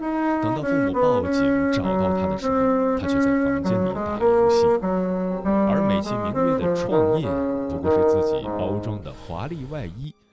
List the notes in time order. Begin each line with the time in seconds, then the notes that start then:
0.00 D#4
0.61 C#4
0.93 B3
1.21 C#4
1.82 F#3
2.41 C4
3.00 C#4
3.63 F#3
3.93 G#3
4.19 A#3
4.81 F#3
5.44 G3
6.03 G#3
6.33 C4
6.60 F3
6.89 D#3
7.21 C#3
7.82 D#3
8.41 G#2